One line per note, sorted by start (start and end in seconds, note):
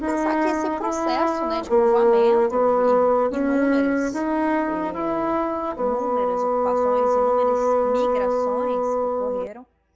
0.00 0.81 D#4
0.81 1.63 E4
1.69 2.49 A#3
2.49 3.30 B3
3.30 4.12 C#4
4.12 4.94 D#4
4.94 5.76 E4
5.76 9.46 B3